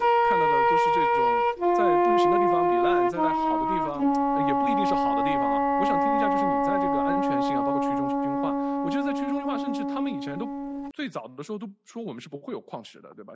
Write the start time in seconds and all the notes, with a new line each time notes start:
0.00 A#4
1.56 F4
3.12 D#4
3.91 C#4